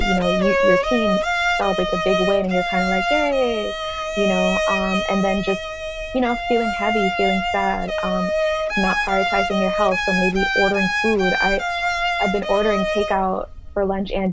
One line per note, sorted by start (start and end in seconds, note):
0.00 0.20 F5
0.21 0.41 D#5
0.41 0.83 C#5
0.83 1.23 D#5
1.23 1.61 F5
1.61 2.44 D#5
2.50 3.31 F5
3.31 6.21 D#5
6.24 7.87 F5
7.87 8.69 D#5
8.69 9.08 G#5
9.08 9.49 F5
9.50 9.91 D#5
9.91 10.32 G#5
10.35 10.74 G5
10.74 11.15 G#5
11.18 11.58 G5
11.58 12.41 F5
12.42 13.25 D#5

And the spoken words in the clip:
you know you, your team celebrates a big win and you're kind of like yay you know um, and then just you know, feeling heavy, feeling sad, um, not prioritizing your health. So maybe ordering food. I, I've been ordering takeout for lunch and